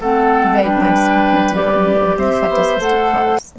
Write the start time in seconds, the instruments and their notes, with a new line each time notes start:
0.00 bassoon A3, clarinet C4, oboe A4, flute F#5
0.61 bassoon G3, clarinet D4, oboe B4, flute G5
1.54 clarinet G4, flute D5
2.16 bassoon C4, oboe C5, flute E5
2.49 bassoon B3
2.78 bassoon A3, clarinet A4, flute F#5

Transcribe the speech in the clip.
die Welt meint es gut mit dir und, und liefert das, was du brauchst.